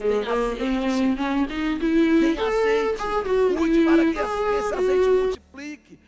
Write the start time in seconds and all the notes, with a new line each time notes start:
0.00 G#3
0.26 A#3
0.58 C4
1.16 C#4
1.49 D#4
1.80 E4
2.36 A4
2.98 G#4
3.25 F#4
3.58 E4
4.15 G#4
4.73 F#4